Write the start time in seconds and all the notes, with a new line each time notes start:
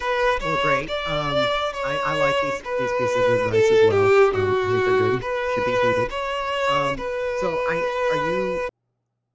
0.00 B4
0.40 C#5
0.87 D5
1.73 C#5
2.64 B4
3.51 A4
3.90 G4
4.33 F#4
5.21 B4
6.09 C#5
6.97 B4